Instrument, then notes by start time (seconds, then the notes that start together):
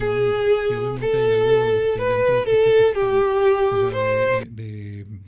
violin
0.00 G#4
1.00 A4
1.98 B4
2.45 A4
2.94 G4
3.92 C5